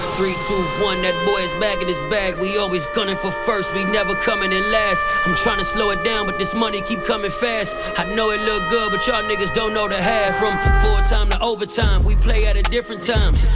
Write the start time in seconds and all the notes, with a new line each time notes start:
0.00 C5
2.36 D5
7.64 D#5
10.01 G4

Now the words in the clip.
Three, two, one. That boy is back in his bag. We always gunning for first. We never coming in last. I'm trying to slow it down, but this money keep coming fast. I know it look good, but y'all niggas don't know the half. From full time to overtime, we play at a different time.